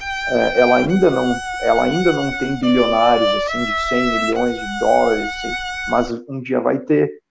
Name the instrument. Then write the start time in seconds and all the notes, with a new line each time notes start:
violin
0.00 G5
0.89 F#5
2.62 D5
3.47 E5
4.35 F#5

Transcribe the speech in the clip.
é, ela ainda não, ela ainda não tem bilionários assim de 100 milhões de dólares, assim, mas um dia vai ter.